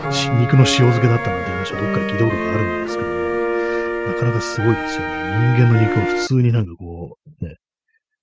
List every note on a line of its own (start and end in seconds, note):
0.00 0.58 C#3
0.00 1.14 G#4
0.00 2.28 C#5
0.00 1.72 F5
0.58 0.86 C#4
0.86 1.15 C4
1.16 1.41 A#3
1.16 2.29 A#4
1.41 1.70 G#3
1.72 2.28 G3
1.72 2.86 D#5
2.28 2.85 A3
2.28 4.58 F4
2.28 2.86 C5
2.86 4.57 A#3
2.86 6.27 A#4
2.86 4.57 D5
4.57 5.71 D#4
4.57 5.70 D#4
4.57 5.72 G5
5.70 6.27 D4
5.70 6.27 F4
5.70 6.27 F5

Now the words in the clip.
肉の塩漬けだったなんて話をどっかで聞いたことがあるんですけども、なかなかすごいですよね。人間の肉を普通になんかこう、ね、